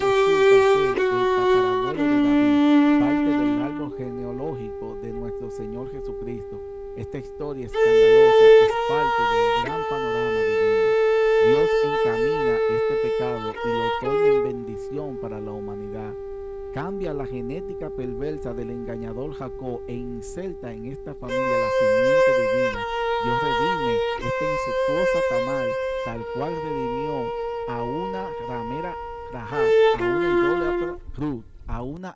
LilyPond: \new Staff \with { instrumentName = "violin" } { \time 4/4 \tempo 4 = 62 g'4 fis'4 d'2 | g'1 | a'4 ais'4 a'2~ | a'2 ais'8 gis'8 g'4~ |
g'1~ | g'2 c''4. ais'8~ | ais'4 c''2 ais'4~ | ais'2~ ais'8 a'8 f'4 | }